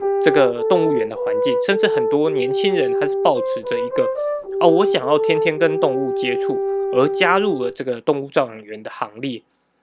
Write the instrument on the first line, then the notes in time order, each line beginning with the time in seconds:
horn
0.00 G4
0.56 A4
1.14 B4
1.68 A4
2.23 G4
3.34 C5
3.63 B4
3.90 C5
4.15 D5
4.44 G4
5.00 A4
5.53 G4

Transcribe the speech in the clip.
这个动物园的环境，甚至很多年轻人他是保持着一个哦，我想要天天跟动物接触，而加入了这个动物照养员的行列。